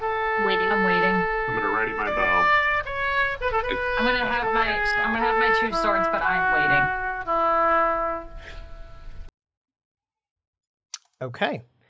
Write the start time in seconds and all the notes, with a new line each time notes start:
0.00 A4
2.05 D5
2.85 C#5
3.41 B4
3.51 A4
3.63 B4
4.42 A4
4.66 G#4
5.19 A4
5.70 E4
6.22 F#4
7.25 E4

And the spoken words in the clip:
Waiting. I'm waiting. I'm gonna ready my bow. I'm gonna Got have my my I'm gonna have my two swords, but I'm waiting. Okay.